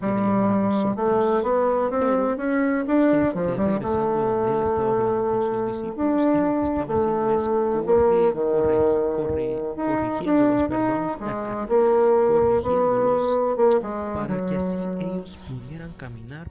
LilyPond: \new Staff \with { instrumentName = "bassoon" } { \time 4/4 \tempo 4 = 126 g2 a4 b4 | c'4 cis'4 d'4 f8 g8 | a1~ | a8 d'2 a4.~ |
a8 ais4 dis2~ dis8~ | dis8 dis'4 d'4 dis'4 gis8~ | gis8 ais2 b4.~ | b8 ais8 gis4 fis2 | }